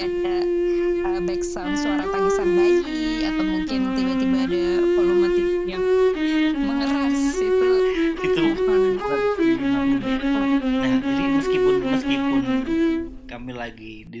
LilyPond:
\new Staff \with { instrumentName = "viola" } { \time 4/4 \tempo 4 = 147 f'1 | d'4 g'4 f'4 dis'4~ | dis'4 c'2 f'4~ | f'2 fis'4 dis'4 |
cis'2 fis'4. e'8 | fis'8 e'8 fis'4 gis'4 e'8 cis'8~ | cis'8 c'8 cis'4 c'4 cis'4 | fis'4 c'8 cis'4 c'8 e'4 | }